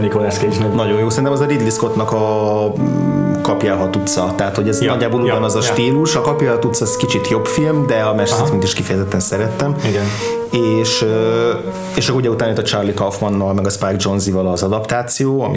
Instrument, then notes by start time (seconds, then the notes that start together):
bassoon
0.00 A3
2.75 D4
4.51 C#4
5.08 B3
5.65 A#3
6.83 B3
8.15 A#3
8.72 G#3
9.31 F#3
9.89 G#3
10.18 A#3
10.49 B3
11.06 F3
11.63 F#3
12.21 B2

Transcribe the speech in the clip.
Nicolas cage Nagyon jó, szerintem az a Ridley Scottnak a kapjálhat utca, tehát hogy ez ja, nagyjából ugyanaz ja, a stílus, a kapjálhat utca az kicsit jobb film, de a Matchstick mint is kifejezetten szerettem. Igen és, és akkor ugye utána jött a Charlie Kaufmannal, meg a Spike Jonze-val az adaptáció, ami